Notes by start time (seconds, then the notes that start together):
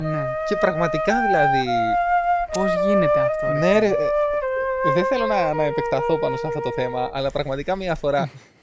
0.00 D#5
1.08 G5
1.65 F5
2.48 D#5
2.76 D5
3.28 D#5
3.87 D5
4.41 C5
5.51 A#4